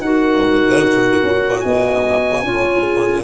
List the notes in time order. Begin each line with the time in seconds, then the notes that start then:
0.00 D#4 F#4 A#4 F#5
1.23 C#4
1.60 B3 D#5 G#5
2.43 C#4 F4 C#5
2.80 G#4